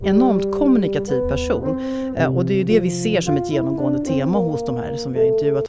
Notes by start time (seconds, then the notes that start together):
0.01 G3
1.07 B3
1.62 C4
2.17 C3
2.68 F3
3.27 F4
3.51 E4
3.78 D4
4.06 C4
4.31 A#3
5.14 A3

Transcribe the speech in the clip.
enormt kommunikativ person. Eh, och det är ju det vi ser som ett genomgående tema hos de här som vi har intervjuat,